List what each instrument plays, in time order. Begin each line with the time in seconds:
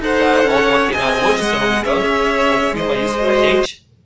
0.00 cello D#4, viola A4, violin C5 F#5
0.43 cello C#4, violin C#5
0.89 cello C4, viola G#4, violin D#5 G#5
1.39 cello G#3, violin F#5
1.84 cello C#4, violin C#5 E5
2.71 cello G#3, violin C5 D#5
3.20 viola F#4